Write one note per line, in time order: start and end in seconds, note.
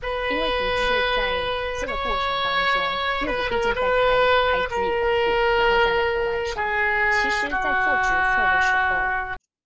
0.02 1.87 B4
1.87 3.26 C#5
3.26 3.50 B4
3.50 3.74 A#4
3.75 4.68 B4
4.70 6.55 A#4
6.55 7.49 G#4
7.50 9.37 F#4